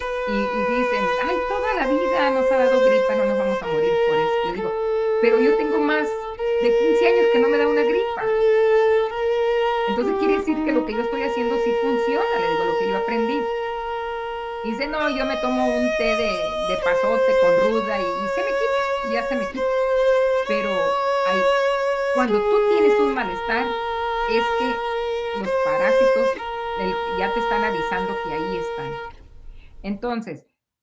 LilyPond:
\new Staff \with { instrumentName = "violin" } { \time 4/4 \tempo 4 = 66 b'2 c''2 | ais'4 a'2 ais'4~ | ais'4 a'4 ais'4 g'8 dis'8 | ais'1~ |
ais'8 dis''2 c''4 cis''8~ | cis''4. c''4 cis''4.~ | cis''8 gis'4 ais'2~ ais'8 | c''4 ais'2. | }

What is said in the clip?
Y, dicen, ay, toda la vida nos ha dado gripa, no nos vamos a morir por eso. Le digo, pero yo tengo más de 15 años que no me da una gripa. Entonces quiere decir que lo que yo estoy haciendo sí funciona, le digo, lo que yo aprendí. Y dice, no, yo me tomo un té de, pasote con ruda y, se me quita, ya se me quita. Pero hay, cuando tú tienes un malestar, es que los parásitos ya te están avisando que ahí están. Entonces,